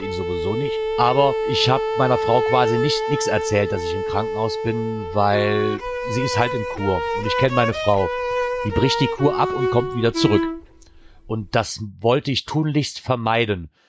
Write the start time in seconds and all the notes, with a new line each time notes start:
0.00 A4
5.30 F#4
5.80 B4
6.77 A#4
7.23 B4
7.48 C#5
7.72 D#5
7.97 B4
8.69 A#4
9.17 F#4
10.13 E4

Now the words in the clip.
ihn sowieso nicht. Aber ich habe meiner Frau quasi nicht nichts erzählt, dass ich im Krankenhaus bin, weil sie ist halt in Kur und ich kenne meine Frau. Die bricht die Kur ab und kommt wieder zurück. Und das wollte ich tunlichst vermeiden.